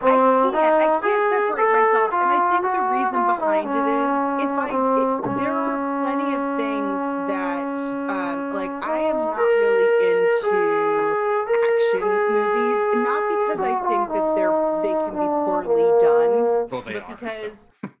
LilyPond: \new Staff \with { instrumentName = "trombone" } { \time 4/4 \tempo 4 = 115 c'4 dis'4 gis'4 a'4 | f'4 fis'4 f'8 dis'8 cis'4~ | cis'4 c'4 cis'2~ | cis'1~ |
cis'4 dis'4 ais'2 | gis'2 ais'4 gis'4~ | gis'2 fis'8 f'8 dis'4~ | dis'4 d'4 ais2 | }